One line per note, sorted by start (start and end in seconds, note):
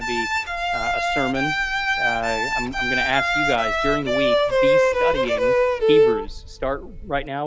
0.00 0.45 A5
0.46 1.34 F5
1.34 2.22 G5
2.22 2.67 A5
2.72 3.12 G5
3.12 3.57 F5
3.57 4.02 E5
4.06 4.50 D5
4.50 4.93 C5
4.93 5.15 B4
5.15 5.26 C5
5.28 5.37 D5
5.37 5.79 B4
5.79 6.24 A4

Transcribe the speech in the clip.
to be uh, a sermon. Uh, I'm, I'm going to ask you guys during the week be studying Hebrews. Start right now